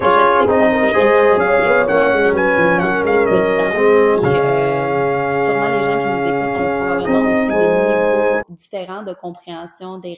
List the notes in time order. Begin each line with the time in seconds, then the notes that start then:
0.00 C#4 F4 G#4 C#5
0.46 C4 D#4 D#5
0.71 A#4
0.93 G#3 G#4 C5
1.36 C#4 C#5 F5
1.65 B3
1.86 A#3 C#4 F#5
2.12 G#3
2.32 F#3 B4 G#5
2.57 F3
2.79 F#3 A#4 F#5
3.03 G#3 F5
3.26 F#3 D#5
3.73 G#3 C4 G#4
4.22 C#3 C#4 F5
6.56 C#4
7.04 C4 D#4 D#5
7.49 G#3 C5 G#5